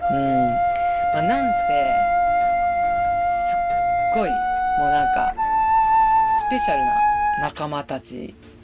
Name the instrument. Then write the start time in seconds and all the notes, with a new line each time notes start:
flute
0.00 F5
4.24 F#5
5.36 A5
6.39 G#5